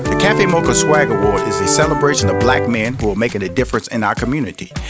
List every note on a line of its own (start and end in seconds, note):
0.00 0.56 D3
0.00 0.55 A3
0.00 0.54 F#4
0.00 0.29 D5
0.29 0.55 C5
0.55 1.10 E3
0.55 1.09 G3
0.55 1.92 G4
0.55 1.09 B4
1.09 1.61 C#3
1.09 1.63 E4
1.09 2.17 A4
1.61 2.15 D3
1.61 2.03 D4
1.94 2.18 F#4
2.08 2.19 C4
2.18 2.72 G2
2.18 2.73 B3
2.18 2.72 D4
2.18 2.72 G4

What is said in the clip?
The Cafe Mocha Swag Award is a celebration of black men who are making a difference in our community